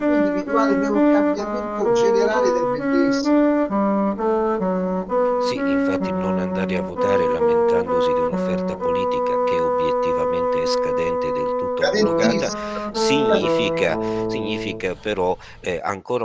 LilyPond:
\new Staff \with { instrumentName = "bassoon" } { \time 4/4 \tempo 4 = 130 d'4 cis'4 d'4 gis4 | ais4 b4 cis'4 d'4 | g4 a4 fis4 b4 | cis'4 fis2 b4 |
ais4 b4 fis4 b4~ | b1~ | b2 e4 gis4 | a4 e4 a,2 | }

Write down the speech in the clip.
più individuale, ma è un cambiamento generale ed è bellissimo. Sì, infatti non andare a votare lamentandosi di un'offerta politica che obiettivamente è scadente e del tutto omologata significa, significa però eh, ancora